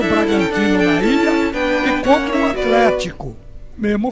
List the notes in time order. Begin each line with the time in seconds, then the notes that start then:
0.00 D4 E4 A4 E5
0.28 C#4 F#5
0.39 G5
0.50 D4 F#5
0.78 G5
1.01 C#4 E4 A5
1.53 B3 D4 B4 G5
2.03 A#3 C#4 C#5 F#5
2.32 E5
2.53 B3 F#4 B4 D5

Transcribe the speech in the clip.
o Bragantino na ilha e contra o Atlético, mesmo